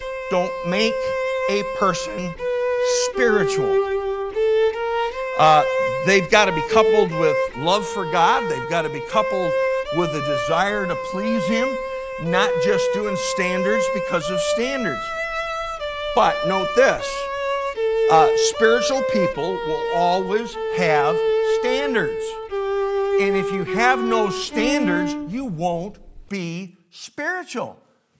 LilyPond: \new Staff \with { instrumentName = "violin" } { \time 4/4 \tempo 4 = 76 c''2. b'4 | g'4. a'8 ais'8 c''4. | ais'8 a'8 c''8 ais'2 c''8~ | c''8 d''4 c''2 b'8~ |
b'8 c''4. d''8 e''4. | d''4. cis''4 a'4 d''8 | c''8 ais'4. a'2~ | a'8 g'4. fis'4 d'4 | }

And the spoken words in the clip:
don't make a person spiritual. Uh, they've got to be coupled with love for God. They've got to be coupled with a desire to please Him, not just doing standards because of standards. But note this uh, spiritual people will always have standards. And if you have no standards, you won't be spiritual.